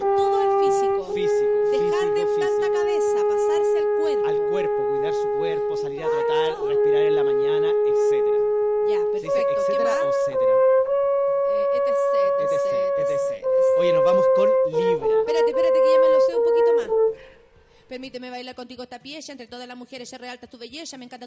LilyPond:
\new Staff \with { instrumentName = "horn" } { \time 4/4 \tempo 4 = 112 g'2 gis'2~ | gis'1~ | gis'2.~ gis'16 ais'8.~ | ais'16 gis'2.~ gis'8.~ |
gis'4~ gis'16 cis''2 c''8.~ | c''16 cis''2.~ cis''8.~ | cis''4 c''2~ c''8 ais'8 | a'8 ais'8 c''4. ais'4 a'8 | }